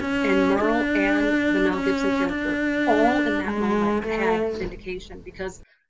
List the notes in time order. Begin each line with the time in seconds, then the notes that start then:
0.00 C#4
0.60 D4
1.73 C#4
2.29 D4
3.44 G#3
4.03 A3